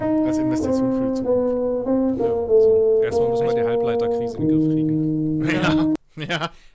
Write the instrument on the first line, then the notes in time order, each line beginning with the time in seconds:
tuba
0.00 D#4
0.62 C4
1.24 B3
1.85 C4
2.19 A#3
2.47 A3
3.11 A#3
4.38 D#3
5.63 D#4